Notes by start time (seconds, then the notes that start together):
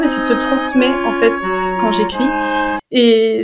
0.00 C4 D#4 D#5 G#5
0.70 C#4 F4 C#5
1.40 F#3 F#4 A#5
1.75 F4
2.10 G#3 D#4 C5 G#5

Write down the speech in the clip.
mais ça se transmet, en fait, quand j'écris et